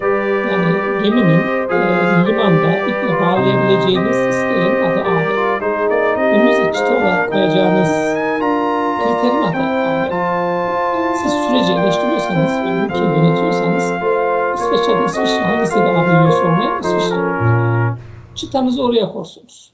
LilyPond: <<
  \new Staff \with { instrumentName = "trumpet" } { \time 4/4 \tempo 4 = 107 d''2 dis''4 f''4 | d''2 c''4 dis''4~ | dis''4 d''4 c''8 d''8 dis''4 | f''4 g''4. gis''8 ais''4~ |
ais''4 g''4 a''2~ | a''4 g''2 f''4~ | f''2 cis''4 dis''4 | f''4 cis''4 c''8 ais'4. | }
  \new Staff \with { instrumentName = "horn" } { \time 4/4 b'2 c''2~ | c''4 b'4 g'4 c''4~ | c''4 ais'4 gis'4 g'4 | c''8 ais'2.~ ais'8 |
d''4 c''2. | d''2 c''8 g'8 a'4~ | a'4 c''4 ais'4 a'8 ais'8 | c''4. ais'8 a'4 f'4 | }
  \new Staff \with { instrumentName = "trombone" } { \time 4/4 g'2. gis'4 | g'4. f'8 dis'4 g'4~ | g'4. f'8 dis'2~ | dis'8 d'8 dis'2 f'4~ |
f'4 e'4 f'2~ | f'2 e'4 c'4~ | c'4 f'2 fis'4 | f'2 dis'8 cis'4. | }
  \new Staff \with { instrumentName = "tuba" } { \time 4/4 g2 c'4 f4 | g2 c4 c'4~ | c'4 g4 gis8 ais8 c'8 ais8 | gis8 ais8 dis4 dis'4 d'4 |
ais4 c'4 f4 f'8 e'8 | d'8 c'8 ais4 c'4 f4~ | f4 a4 ais8 cis'8 c'8 ais8 | a8 f8 ais4 f4 ais,4 | }
>>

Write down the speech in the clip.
Yani geminin e, limanda iple bağlayabileceğiniz iskelenin adı AB. Önünüze çıta olarak koyacağınız kriterin adı AB. Siz süreci eleştiriyorsanız ve bu ülkeyi yönetiyorsanız İsveç ya da İsviçre hangisiydi AB üyesi olmayan İsviçre. Çıtanızı oraya korsunuz.